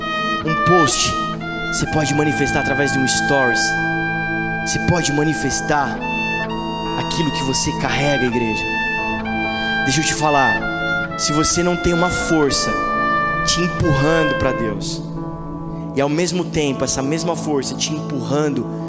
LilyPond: \new Staff \with { instrumentName = "oboe" } { \time 4/4 \tempo 4 = 130 dis''4 d''4 dis''4 f''4 | g''1~ | g''1~ | g''4 a''4 ais''2~ |
ais''4 g''4 a''2 | g''2 a''4 f''4 | e''4 f''2 d''4~ | d''2 c''2 | }